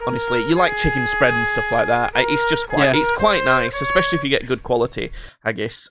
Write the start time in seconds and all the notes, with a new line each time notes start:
0.00 A#4
0.55 G#4
2.13 A#4
2.69 G#4
2.92 A#4
3.18 C5
3.72 C#5